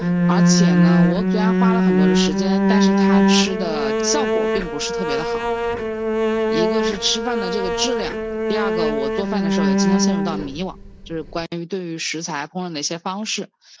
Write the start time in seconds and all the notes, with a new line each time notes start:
0.00 F3
1.16 F#3
2.31 G3
3.46 A3
4.62 A#3
5.78 A3
6.94 A#3
8.12 A3
9.23 G3